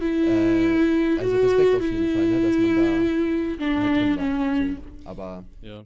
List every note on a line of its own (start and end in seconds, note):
0.00 1.19 E4
1.20 1.80 F#4
1.80 3.58 E4
3.58 4.17 D4
4.17 4.77 C#4